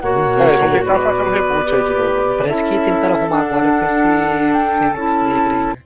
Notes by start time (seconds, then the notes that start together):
0.00 A#3 F#4 C#5 F#5
0.84 B3 B4 D5
1.65 G4
2.47 C#4 E4 A4 E5
3.28 D4 F#5
4.52 G5
4.93 C#4 E4 A5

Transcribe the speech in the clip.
Não existe. É, eles vão tentar velho. fazer um reboot aí de novo, né? Parece que tentaram arrumar agora com esse Fênix Negra aí, né?